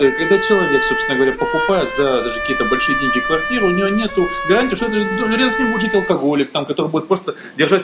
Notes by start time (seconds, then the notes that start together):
0.01 A4
1.37 A#4
1.72 C5
2.05 D5
4.07 C#5
4.78 A4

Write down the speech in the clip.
э, когда человек, собственно говоря, покупает за даже какие-то большие деньги квартиру, у него нету гарантии, что это, ну, рядом с ним будет жить алкоголик, там, который будет просто держать,